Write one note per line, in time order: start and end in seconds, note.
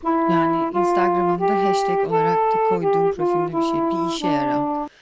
0.02 0.71 E4
0.71 1.37 F4
1.37 2.07 G4
2.09 2.78 A4
2.78 3.13 G4
3.14 3.49 F4
3.49 4.18 E4
4.18 4.88 D4